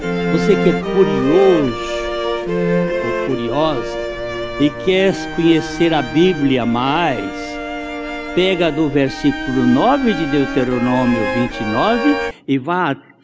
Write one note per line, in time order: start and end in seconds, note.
0.00 0.84 F3
0.00 0.80 C4
0.00 0.82 A4
0.00 0.82 F5
0.80 1.23 G3
0.80 1.62 G4
0.80 1.23 A#4
0.80 1.62 D#5
1.23 1.64 A3
1.23 1.64 C5
1.62 4.96 F4
1.62 2.44 D5
1.62 2.06 D5
1.69 2.46 A#3
2.06 2.47 A#4
2.46 2.87 F3
2.46 2.87 A4
2.46 3.29 C5
2.87 3.31 A3
2.87 3.28 C5
3.28 4.12 A#3
3.28 10.67 A#4
3.28 4.93 D5
4.12 4.91 A#2
4.91 6.56 D#3
4.91 6.58 D#4
4.91 6.58 G5
6.56 9.02 A#3
6.56 9.05 D4
6.56 9.05 F5
9.05 9.87 D#4
9.05 11.71 D#4
9.05 10.70 G5
9.87 10.67 C#4
10.67 11.49 C4
10.67 11.49 C5
10.67 11.50 G#5
11.49 12.31 A#3
11.49 12.31 C#5
11.49 12.31 G5
11.71 12.31 A#4